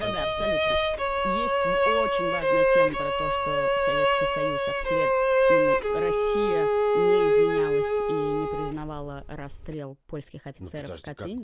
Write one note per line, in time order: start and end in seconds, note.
0.00 0.97 D#5
0.98 2.41 C#5
2.41 2.89 C5
2.93 4.84 C#5
4.84 5.81 C5
5.82 8.72 G#4